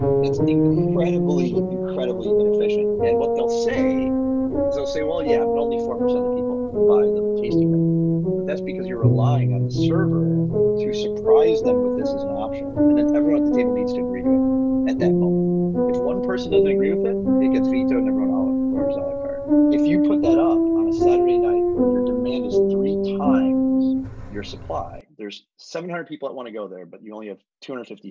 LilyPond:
\new Staff \with { instrumentName = "tuba" } { \time 4/4 \tempo 4 = 80 cis8 dis8 f4 fis4 gis4 | ais4 c'4 cis'4 ais4 | b4 gis4 e4 fis4 | b,4 e4 gis4 a8 b8 |
cis'4 d'4 b4 c'4 | f4 b4 g4 c'4~ | c'4 cis'4 d'4 e'4 | f'4 b4 g4 c'4 | }